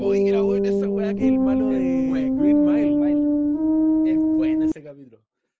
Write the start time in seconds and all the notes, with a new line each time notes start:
0.00 G3
1.20 C4
2.36 D4
3.53 D#4